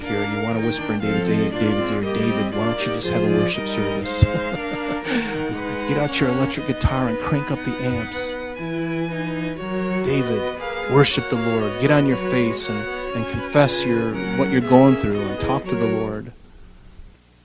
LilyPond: <<
  \new Staff \with { instrumentName = "violin" } { \time 4/4 \tempo 4 = 119 f''4 g''4 f''8 dis''8 d''4 | dis''4 d''4 c''8 d''8 dis''4 | f''2 fis''2~ | fis''4 dis''4 b'4 fis''4~ |
fis''4 gis''2 cis''4 | dis''4 f''4 fis''8 f''8 dis''4 | cis''4 fis''4 gis''2 | fis''4 e''4 dis''4 cis''4 | }
  \new Staff \with { instrumentName = "violin" } { \time 4/4 ais'2 a'4 f'4 | g'4 f'8 g'8 gis'4 ais'4 | c''4 ais'2 b'4 | cis''4 b'2.~ |
b'2. ais'4 | b'2 cis''4. b'8~ | b'4 cis''4. b'16 ais'16 b'4 | ais'4 gis'4 fis'8 gis'8 ais'4 | }
  \new Staff \with { instrumentName = "viola" } { \time 4/4 d'4 dis'8 d'8 c'4 d'8 c'8 | ais8 c'8 d'8 dis'8 f'4 dis'4~ | dis'4 d'4 dis'2 | cis'4 dis'2.~ |
dis'4 e'4 dis'4 fis'4~ | fis'4 gis'4 fis'2~ | fis'2. f'4 | cis'4 b8 cis'8 dis'8 e'8 fis'4 | }
  \new Staff \with { instrumentName = "cello" } { \time 4/4 ais4 dis4 f4 ais8 gis8 | g4 ais4 f4 g4 | gis4 ais4 dis4 gis4 | ais4 b2.~ |
b4 e2 fis4 | b4 ais8 gis8 ais4 b4 | fis8 gis8 ais8 b8 cis'4 cis4 | fis4 gis8 ais8 b4 fis4 | }
>>